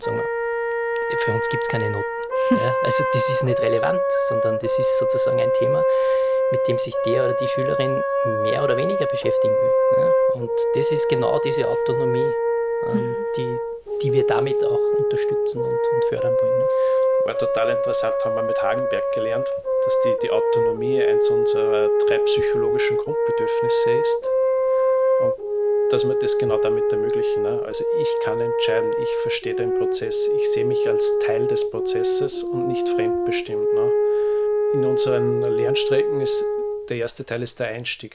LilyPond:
\new Staff \with { instrumentName = "horn" } { \time 4/4 \tempo 4 = 52 ais'2 c''4 cis''4 | c''2 cis''2 | c''4 ais'2. | gis'4. ais'8 c''4 cis''4~ |
cis''4 c''8 ais'8 gis'2 | ais'4 c''4 gis'2 | ais'4. fis'8 gis'4. fis'8 | f'4 gis'2. | }